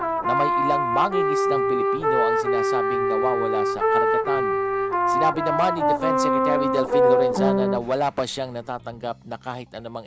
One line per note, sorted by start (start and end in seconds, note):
0.00 0.22 E4
0.23 1.11 F4
1.11 2.00 G4
2.02 2.44 A4
2.44 3.77 G4
3.79 4.24 A4
4.24 4.91 G4
4.91 5.35 F4
5.36 5.78 E4
5.78 5.99 D4
5.99 6.88 C4
6.89 7.34 B3
7.36 7.80 G3